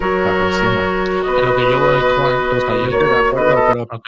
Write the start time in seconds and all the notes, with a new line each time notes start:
0.00 F#3 F#4 A#4 C#5
1.22 B3 B4 D#5
2.90 A#3 C#5
3.34 B3 B4 D#5
3.55 A4